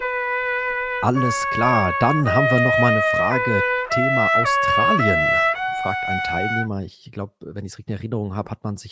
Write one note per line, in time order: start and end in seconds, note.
0.00 1.09 B4
1.14 2.24 C#5
2.24 3.30 D#5
3.30 3.86 B4
3.89 4.44 E5
4.44 4.98 C#5
4.98 5.54 E5
5.54 6.65 F#5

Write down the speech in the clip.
Alles klar. Dann haben wir noch mal eine Frage, Thema Australien. Fragt ein Teilnehmer, ich glaube, wenn ich es richtig in Erinnerung habe, hat man sich